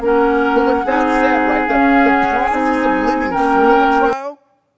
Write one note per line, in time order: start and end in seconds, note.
0.00 0.82 A#3
0.00 0.84 C#4
0.00 0.85 A#4
0.00 1.67 F#5
0.85 1.67 C4
0.85 1.68 D#4
0.85 3.30 G#4
1.67 2.49 C#4
1.67 2.07 F5
2.07 2.48 F#5
2.49 3.33 C4
2.49 3.29 D#4
2.49 3.33 G#5
3.29 4.12 C#4
3.29 4.12 A#4
3.29 4.13 G5
3.36 4.13 A#3